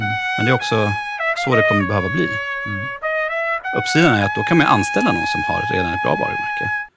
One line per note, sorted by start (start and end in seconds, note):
0.00 0.59 F#5
0.59 1.19 G#5
1.19 1.34 E5
1.35 1.50 F5
1.51 1.79 D#5
1.79 2.99 C#5
3.02 3.29 D#5
3.29 3.59 E5
3.63 4.19 F#5
4.19 6.89 G#5